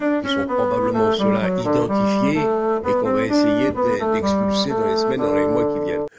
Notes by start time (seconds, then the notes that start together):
0.00 D4
0.23 C#4
0.47 B3
0.93 A3
1.18 G3
1.40 F#3
1.63 D3
1.87 G3
2.34 A3
2.83 B3
3.03 C4
3.28 D4
3.74 B3
3.99 A3
4.21 G3
4.67 A3
5.17 D3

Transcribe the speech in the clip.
qui sont probablement ceux-là identifiés et qu'on va essayer d'expulser dans les semaines, dans les mois qui viennent.